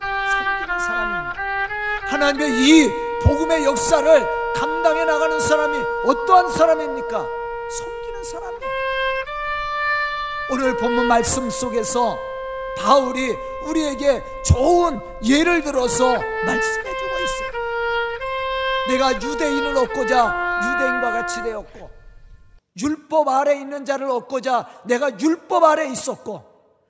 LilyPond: \new Staff \with { instrumentName = "oboe" } { \time 4/4 \tempo 4 = 89 g'4 f'4 g'8 gis'8 g'8 a'8 | ais'1~ | ais'1~ | ais'8. c''4 d''2 ais'16~ |
ais'8. c''2.~ c''16~ | c''2.~ c''8 ais'8 | a'4 c''4 ais'4 c''4~ | c''8 ais'4 a'8 f'2 | }